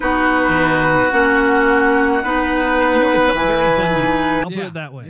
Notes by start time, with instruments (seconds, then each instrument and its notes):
0.00 bassoon B3, clarinet D#4, oboe F#4, flute B4
1.11 bassoon A#3, clarinet C#4, flute F#5
2.23 bassoon B3, clarinet D#4, oboe B4
3.33 bassoon E3, clarinet E4, flute G#5
3.90 clarinet D#4